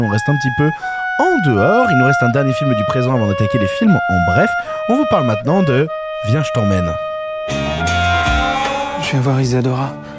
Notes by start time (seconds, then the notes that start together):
0.00 G#5
0.80 F#5
1.54 F5
2.32 D#5
3.11 C#5
3.86 F5
4.64 D#5
5.44 C#5
5.86 D#5
7.78 F5